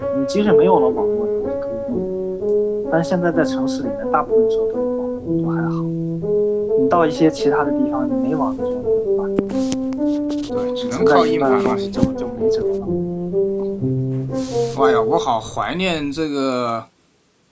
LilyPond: \new Staff \with { instrumentName = "tuba" } { \time 4/4 \tempo 4 = 126 cis'4 a4 gis4 cis'4 | fis4 gis4 cis'4 c'4 | cis'8 b8 a4 b4 e4~ | e4 gis4 a8 b8 cis'8 a8 |
d'4 c'4 b8 a8 g4 | c'4 d'4 b4 a4 | g4 c'8 b8 a8 g8 f4 | g4 c4 c'8 ais8 a4 | }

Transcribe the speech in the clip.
你即使没有了网络，你还是可以用。但是现在在城市里面，大部分时候都有网，就还好。你到一些其他的地方，你没网的时候，你怎么办？对，只能靠硬盘了，就就没辙了。哎呀，我好怀念这个